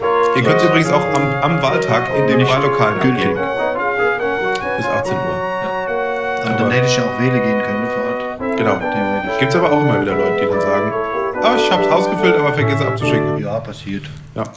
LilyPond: <<
  \new Staff \with { instrumentName = "trumpet" } { \time 4/4 \tempo 4 = 143 cis''4 dis''4 f''2 | dis''2 cis''2 | fis''4 f''4 fis''4 gis''4 | ais''2 fis''2 |
dis''1 | e''8 fis''8 g''2 fis''4 | e''4 d''4 cis''4 b'4 | e''8 fis''16 g''16 fis''4 e''4 d''4 | }
  \new Staff \with { instrumentName = "horn" } { \time 4/4 ais'4 c''4 cis''2~ | cis''4 c''4 gis'4 ais'8 b'8 | cis''4 gis'4 ais'4 b'8 cis''8~ | cis''1 |
b'1 | a'4 b'4 a'2 | b'2 a'8 g'8 fis'4 | b'4 a'4. g'8 fis'4 | }
  \new Staff \with { instrumentName = "trombone" } { \time 4/4 f'4 fis'4 gis'2 | ais'8 fis'8 dis'8 gis'16 fis'16 f'4 fis'4 | cis'8 dis'8 f'8 gis'8 cis'8 fis'4 f'8 | fis'1~ |
fis'1 | e'4 d'4 e'4 d'4 | b4 e'2 d'4~ | d'2 cis'4 a4 | }
  \new Staff \with { instrumentName = "tuba" } { \time 4/4 ais4 gis8 fis8 f8 dis8 cis4 | fis4 gis4 cis4 fis8 gis8 | ais8 b8 cis'8 b8 ais8 fis8 cis'4 | fis2 ais2 |
b1 | c'4 b4 cis'4 d'4 | gis2 a8 ais8 b8 a8 | g4 a4 a,4 d4 | }
>>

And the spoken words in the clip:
Ihr könnt es übrigens auch am, am Wahltag in den Nicht Wahllokalen gültig. abgeben. Bis 18 Uhr. Ja. Aber, Aber- dann hätte ich ja auch wählen gehen können vor Ort. Genau. Theoretisch. Gibt es aber auch immer wieder Leute, die dann sagen, ah, ich hab's ausgefüllt, aber vergesse abzuschicken. Ja, passiert. Ja.